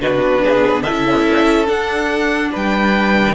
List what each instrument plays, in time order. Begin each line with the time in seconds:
0.00 cello B3, viola D4, violin F#4 B4
0.44 violin G#4
0.82 viola E4, violin A4 E5
0.88 cello C#4
1.66 viola D4, cello D4, violin F#5
2.52 cello G3, violin B4 G5